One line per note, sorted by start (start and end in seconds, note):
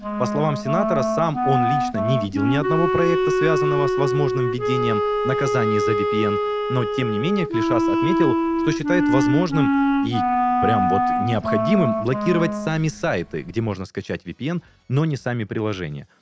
0.00 0.63 G#3
0.63 1.29 A3
1.32 1.92 B3
1.92 2.24 A3
2.32 2.60 C#4
2.60 4.56 F#4
4.57 7.49 G#4
7.49 8.80 E4
8.81 9.46 D4
9.47 10.08 C#4
10.08 11.39 B3
11.40 12.06 A3
12.08 12.73 G#3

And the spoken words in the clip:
По словам сенатора, сам он лично не видел ни одного проекта, связанного с возможным введением наказаний за VPN, но тем не менее Клишас отметил, что считает возможным и прям вот необходимым блокировать сами сайты, где можно скачать VPN, но не сами приложения.